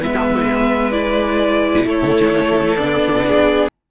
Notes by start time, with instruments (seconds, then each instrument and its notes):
0.00 cello G#3, viola B3, violin B4 E5
0.91 viola E4, violin D5
1.85 cello A3, violin A4 C#5
2.76 cello B3, viola D4, violin D5
3.27 violin G#4